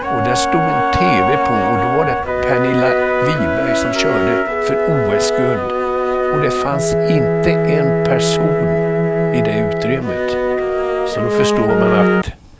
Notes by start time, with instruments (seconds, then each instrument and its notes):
0.00 cello A#3, horn C#4, trumpet C#5, flute F#5
2.23 cello B3, horn F#4, trumpet B4, flute D#5
3.34 cello C#4, horn E4, flute E5
3.90 horn F#4, trumpet A#4
4.45 cello B3, horn G#4, trumpet B4
5.56 horn F#4, flute D#5
6.69 cello E3, horn G#4, flute E5
10.02 cello B3, horn F#4, flute D#5
10.59 cello A#3
11.12 cello G#3, horn G#4
11.67 cello F#3, trumpet A#4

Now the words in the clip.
Och där stod en TV på och då var det Pernilla Wiberg som körde för OS-guld. Och det fanns inte en person i det utrymmet. Så då förstår man att